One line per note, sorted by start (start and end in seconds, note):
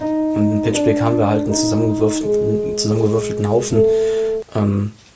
0.00 0.73 D#4
0.73 1.47 D4
1.49 2.21 D#4
2.21 3.69 G#3
3.70 4.42 A3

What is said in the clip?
und in Pitch Black haben wir halt einen zusammengewürfelten, zusammengewürfelten Haufen ähm,